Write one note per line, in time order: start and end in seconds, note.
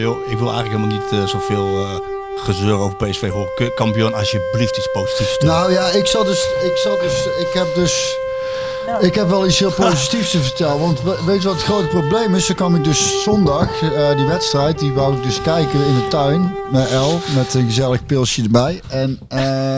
0.00 3.27 G4
3.29 11.47 C5
11.47 12.56 A4
12.59 13.65 G4
13.65 14.74 A4
14.74 18.01 G4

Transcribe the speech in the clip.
joh, ik wil eigenlijk helemaal niet eh, zoveel eh, gezeur over PSV horen. Kampioen, alsjeblieft iets positiefs. Nou ja, ik zat dus, ik zat dus, ik heb dus, ik heb wel iets heel positiefs te vertellen. Want we- weet je wat het grote probleem is? Dan kwam ik dus zondag, eh, die wedstrijd, die wou ik dus kijken in de tuin met El, met een gezellig pilsje erbij. En eh,